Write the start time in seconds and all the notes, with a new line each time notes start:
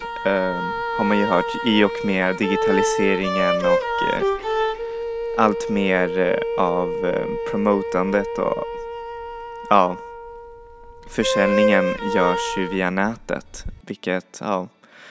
0.00 A#4
2.41 A4
3.22 D5
3.61 C5
3.81 A#4
4.19 G4
4.43 A4
4.77 A#4
11.20 C5
11.97 A#4